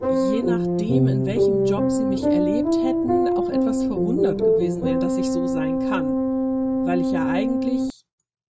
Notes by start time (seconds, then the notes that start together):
0.01 C4
0.45 F3
0.88 C3
1.35 G3
1.76 C4
2.22 D4
2.64 E4
3.08 F4
3.51 C4
3.95 F3
4.16 G3
4.39 A3
4.58 F3
4.82 C4